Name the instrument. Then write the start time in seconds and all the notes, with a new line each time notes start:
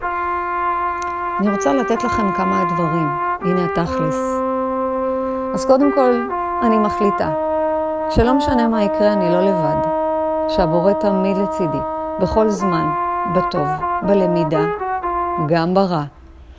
trombone
0.01 F4
1.45 G4
1.95 F4
3.41 G4
3.85 C4
5.81 G4
6.29 F4
7.22 D#4
8.24 D4
8.71 D#4
12.59 F4
13.54 F#4
13.80 F4
14.03 D#4
14.54 G#4
14.79 F#4
15.02 F4